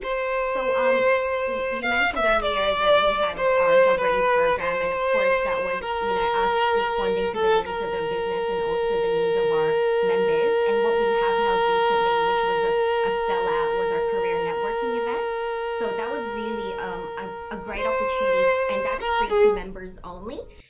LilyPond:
\new Staff \with { instrumentName = "violin" } { \time 4/4 \tempo 4 = 98 c''2. f''8 e''8 | d''4. c''4 b'4 c''8~ | c''4. ais'2~ ais'8 | a'8 ais'2.~ ais'8~ |
ais'1~ | ais'1~ | ais'1~ | ais'4 c''2 ais'8 gis'8 | }